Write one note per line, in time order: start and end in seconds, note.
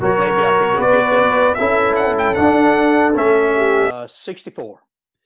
0.00 0.77 F#3
0.00 1.56 F#4
0.00 0.78 A#4
0.00 0.81 C#5
0.77 1.55 B3
0.77 1.56 B4
0.77 1.54 D5
1.54 2.37 C#4
1.54 2.35 E4
1.54 3.53 A4
1.54 1.93 E5
1.95 2.15 F#5
2.18 2.34 G5
2.34 3.13 D4
2.34 3.15 D4
2.34 3.12 F#5
3.14 3.91 A3
3.14 3.91 C#4
3.14 3.91 E5
3.55 3.91 G4